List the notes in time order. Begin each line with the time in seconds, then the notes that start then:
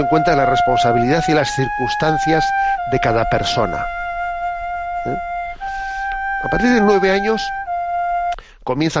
0.00 F5
1.03 F#5
1.38 G#5
2.07 G5
2.77 F5
5.59 G5
7.65 F5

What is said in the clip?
en cuenta la responsabilidad y las circunstancias de cada persona. A partir de nueve años comienza